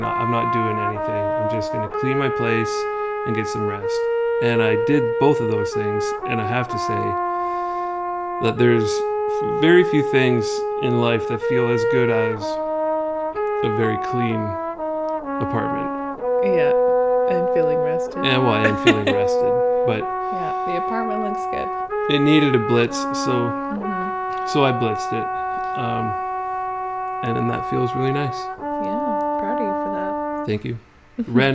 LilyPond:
\new Staff \with { instrumentName = "trombone" } { \time 4/4 \tempo 4 = 63 f'4 dis'4 gis'2 | ais'2 gis'8 fis'8 f'4~ | f'4 gis'2. | ais'4 dis'4 gis'8 fis'8 e'8 dis'8 |
cis'4 b2 cis'4 | b4 fis'2 gis'4 | cis'4 fis'2.~ | fis'2 d'2 | }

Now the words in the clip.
not. I'm not doing anything. I'm just going to clean my place and get some rest. And I did both of those things. And I have to say that there's very few things in life that feel as good as a very clean apartment. Yeah. And feeling rested. And well, am feeling rested, but yeah. The apartment looks good. it needed a blitz, so Mm-hmm. so I blitzed it, um, and then that feels really nice. Yeah. Proud of you for that. Thank you. Ran